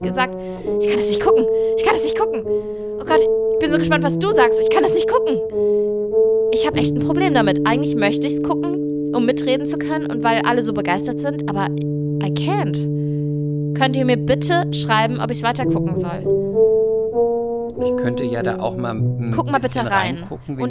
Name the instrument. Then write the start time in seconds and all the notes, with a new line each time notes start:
tuba
0.01 F#3
0.65 G#3
1.22 A3
2.44 G#3
3.09 A3
3.66 E3
4.30 A3
5.50 G#3
6.10 A3
6.73 D3
15.61 E3
15.93 F#3
16.24 G3
16.52 A3
17.12 A#3
17.77 B3
18.39 F#3
18.97 B2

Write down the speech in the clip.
gesagt, ich kann das nicht gucken. Ich kann das nicht gucken. Oh Gott, ich bin so gespannt, was du sagst. Ich kann das nicht gucken. Ich habe echt ein Problem damit. Eigentlich möchte ich es gucken, um mitreden zu können und weil alle so begeistert sind, aber I can't. Könnt ihr mir bitte schreiben, ob ich es weiter gucken soll? Ich könnte ja da auch mal ein Guck mal bisschen bitte rein. reingucken, Und